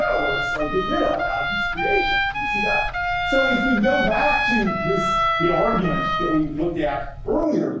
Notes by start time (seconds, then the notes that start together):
0.00 F5
0.59 D#5
1.18 F5
1.76 G5
2.34 G#5
2.93 F5
3.82 F#5
4.10 G#5
4.65 E5
5.83 D#5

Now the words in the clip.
or, or get rid of out of his creation. You see that? So if we go back to this, the argument that we looked at earlier, the